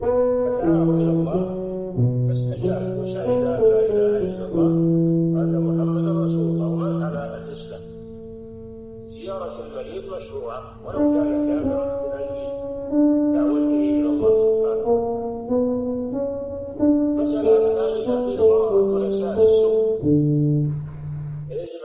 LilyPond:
\new Staff \with { instrumentName = "tuba" } { \time 4/4 \tempo 4 = 93 b4 e4 fis4 b,4 | fis4 b8 a8 gis8 fis8 e4~ | e2. a4~ | a1~ |
a4 d'4 cis'2 | d'2 a4 ais4 | b4 cis'4 d'4 a4 | b8 a8 g4 a4 d4 | }